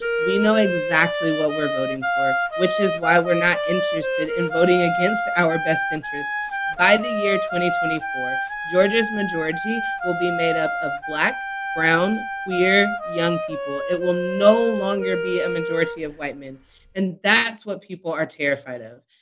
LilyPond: \new Staff \with { instrumentName = "clarinet" } { \time 4/4 \tempo 4 = 120 ais'4 c''4 d''4 dis''4 | f''4 dis''4 f''8 dis''8 d''4 | c''8 ais'8 f''2 g''4 | gis''4 g''8 f''8 dis''4 f''4 |
g''4 gis''2 g''4 | f''2 g''2~ | g''4 f''4 dis''4 cis''4 | c''2 ais'2 | }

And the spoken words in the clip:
we know exactly what we're voting for, which is why we're not interested in voting against our best interest. By the year 2024, Georgia's majority will be made up of Black, brown, queer, young people. It will no longer be a majority of white men. And that's what people are terrified of.